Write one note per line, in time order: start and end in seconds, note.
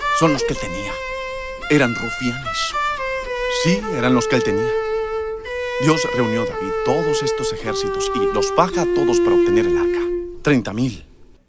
0.00 0.23 D5
0.23 0.37 C5
0.39 0.52 A#4
0.54 1.62 C5
1.62 2.43 F5
2.44 2.71 E5
2.72 2.98 D5
2.98 3.25 C5
3.25 3.80 B4
3.81 5.45 A4
5.45 6.51 B4
6.51 7.60 A4
7.65 8.71 G4
8.71 10.35 F4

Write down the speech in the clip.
Son los que él tenía. Eran rufianes. Sí, eran los que él tenía. Dios reunió a David todos estos ejércitos y los baja a todos para obtener el arca. Treinta mil.